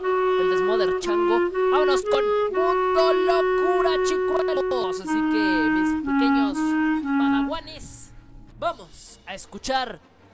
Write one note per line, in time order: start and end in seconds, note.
0.00 1.00 F#4
1.02 1.50 F4
1.50 2.00 F#4
2.02 2.50 G#4
2.50 5.00 F#4
5.04 6.02 D#4
6.02 6.51 C#4
6.51 7.00 D#4
7.00 7.50 C#4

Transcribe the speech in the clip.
Del Desmother Chango. Vámonos con Mundo Locura, chicuelos. Así que, mis pequeños padaguanes, vamos a escuchar